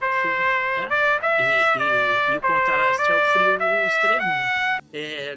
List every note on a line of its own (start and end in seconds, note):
0.01 0.89 C5
0.89 1.19 D5
1.22 1.78 E5
1.78 2.38 D5
2.42 2.98 C5
2.98 3.58 D5
3.59 4.19 E5
4.19 4.79 F#5